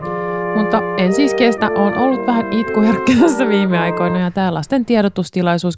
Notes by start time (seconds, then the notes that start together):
0.00 F3 F4 G#4 D5
1.03 G3 A#3 G4 D#5
1.57 A3 F4 D5
2.09 G3 A#3 E4 C5
2.60 A3 C4 F#4
3.15 G3 D4 G4 A#4
3.68 F3 D#4 A4 C5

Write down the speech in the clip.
Mutta en siis kestä, on ollut vähän itkuherkkä tässä viime aikoina ja tämä lasten tiedotustilaisuus